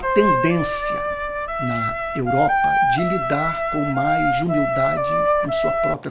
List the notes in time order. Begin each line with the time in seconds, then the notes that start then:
0.02 C5
0.49 D5
1.47 E5
2.25 F5
2.47 G5
2.97 E5
3.94 F5
4.48 E5
4.96 D5
5.47 E5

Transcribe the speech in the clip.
tendência na Europa de lidar com mais humildade com sua própria